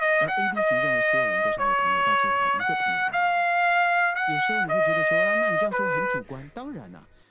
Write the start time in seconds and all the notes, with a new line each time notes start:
0.00 D#5
0.28 F#5
0.55 D#5
1.58 C#5
2.59 F#5
3.12 F5
4.15 F#5
4.68 D#5
5.71 B4